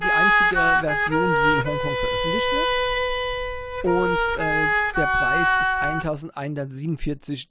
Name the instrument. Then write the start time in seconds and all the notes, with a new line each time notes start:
oboe
0.00 G#4
0.54 F#4
0.87 G#4
1.10 A#4
1.64 B4
3.86 A#4
4.38 G#4
4.93 F#4